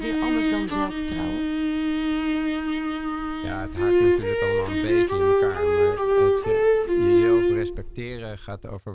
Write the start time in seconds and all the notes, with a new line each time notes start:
0.00 D#4
0.70 D4
0.89 D#4
3.77 F4
4.22 A#4
4.67 D#4
4.87 F4
5.08 G4
5.54 G#4
5.97 G4
6.43 A4
6.87 F4